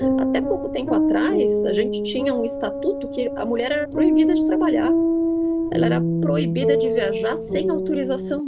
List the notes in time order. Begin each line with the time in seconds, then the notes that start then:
0.00 C4
0.41 C#4
0.87 D#4
1.29 G#3
2.17 C#4
3.95 D#4
4.82 E4
5.72 E3
6.60 A3
7.49 F#3